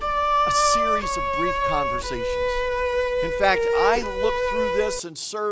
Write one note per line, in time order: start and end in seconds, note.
0.00 1.00 D5
1.01 2.01 C#5
2.02 3.50 B4
3.50 4.00 A#4
4.01 5.00 B4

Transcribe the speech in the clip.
a series of brief conversations. In fact, I looked through this and